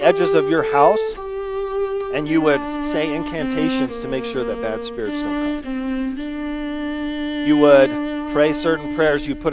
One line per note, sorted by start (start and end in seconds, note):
0.00 0.55 G4
0.56 1.12 A4
1.16 2.24 G4
2.24 3.36 D4
3.38 3.88 C4
3.88 5.01 A#3
5.05 5.62 D4
5.64 6.16 C4
6.16 9.51 D4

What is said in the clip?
edges of your house and you would say incantations to make sure that bad spirits don't come. You would pray certain prayers, you'd put